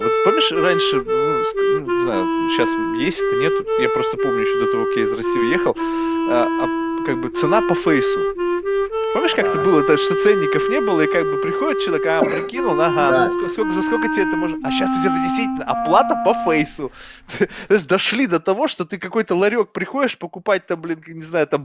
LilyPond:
\new Staff \with { instrumentName = "clarinet" } { \time 4/4 \tempo 4 = 115 a'4 g'4 a'4 g'8 f'8 | e'2 g'4 a'4 | g'2 f'4 e'4~ | e'2 f'4 g'4 |
f'8 g'8 a'4 g'2~ | g'1 | f'2 dis'2 | c'2 ais2 | }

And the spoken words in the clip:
Вот помнишь, раньше, ну, ну, не знаю, сейчас есть это, нету. Я просто помню еще до того, как я из России уехал, а, а как бы цена по фейсу. Помнишь, как да. это было, что ценников не было, и как бы приходит человек, а, прикинул, ага, да. ну сколько, сколько, за сколько тебе это можно... А сейчас это действительно оплата по фейсу. Знаешь, дошли до того, что ты какой-то ларек приходишь покупать там, блин, не знаю, там